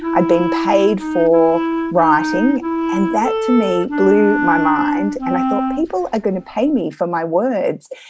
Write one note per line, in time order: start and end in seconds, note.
0.00 0.96 E4
0.96 1.28 D#4
1.30 1.93 E4
1.93 2.57 D#4
2.59 3.21 E4
3.21 3.85 A4
3.88 5.17 D4
5.17 5.82 C4